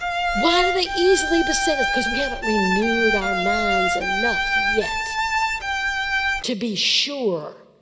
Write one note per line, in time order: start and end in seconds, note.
0.00 0.80 F5
0.85 2.41 G5
2.41 2.81 A5
2.82 3.21 G5
3.21 4.00 F5
4.00 4.80 G5
4.80 5.60 A5
5.61 6.41 G5